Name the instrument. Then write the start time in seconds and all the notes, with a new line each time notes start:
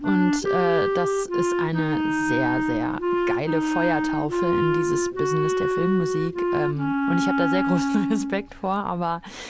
clarinet
0.00 D4
0.42 G4
1.27 F4
1.70 D#4
2.98 F4
3.43 D#4
4.27 F4
5.12 F#4
6.32 F4
6.74 C#4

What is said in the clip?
Und äh, das ist eine sehr, sehr geile Feuertaufe in dieses Business der Filmmusik. Ähm, und ich habe da sehr großen Respekt vor, aber